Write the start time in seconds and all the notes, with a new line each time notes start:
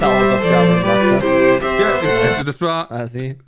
0.00 G3 G4 C5 E5
0.38 F3 A4 D5
0.82 G3 G4 B4
1.00 F4
1.19 C3 E4 G4 C5
1.59 C4 G4 C5 E5
1.83 B3
2.01 A3 A4 F#5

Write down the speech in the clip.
Mathe-Hausaufgaben gemacht hat. Ja, Nice. also das war, Quasi.